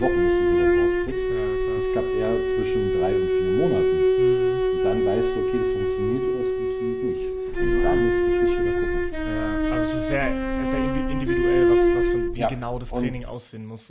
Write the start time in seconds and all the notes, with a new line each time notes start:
0.00 F4
1.10 F#4
7.53 F4
9.11 D#4
10.19 C4
11.26 F4